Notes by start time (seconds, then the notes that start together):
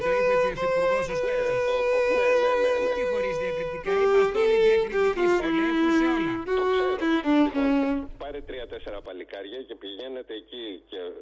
0.00 B4
0.56 C5
1.07 B4
3.83 G4
4.34 A4
4.91 G4
5.16 F4
5.42 E4
6.46 F#4
7.00 E4
7.23 D4
7.53 C#4